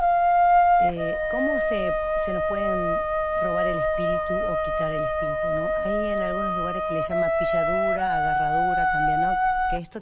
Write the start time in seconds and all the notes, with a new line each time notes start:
0.00 F5
0.95 D#5
7.09 E5
7.97 F#5